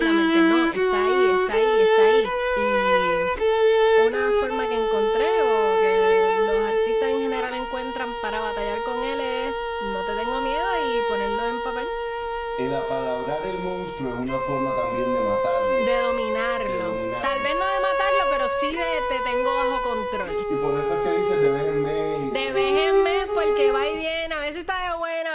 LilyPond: \new Staff \with { instrumentName = "violin" } { \time 4/4 \tempo 4 = 80 e'4 fis'4 a'4 b'4~ | b'8 a'4 gis'8 a'2~ | a'2 ais'2~ | ais'1~ |
ais'2. c''4~ | c''2. cis''4~ | cis''4 b'2 gis'4~ | gis'2 g'4 gis'4 | }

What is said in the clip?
la mente, no, está ahí, está ahí, está ahí. Y una forma que encontré o que los artistas en general encuentran para batallar con él es no te tengo miedo y ponerlo en papel. El apalabrar el monstruo es una forma también de matarlo. De dominarlo. De dominarlo. Tal vez no de matarlo, pero sí de te tengo bajo control. Y por eso es que dices de vez en mes. De vez en mes, porque va y viene, a veces está de buena,